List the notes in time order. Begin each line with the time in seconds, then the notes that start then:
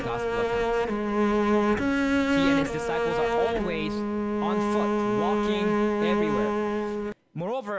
0.00 A#3
0.88 G#3
1.78 C#4
2.65 A#3
3.58 G#3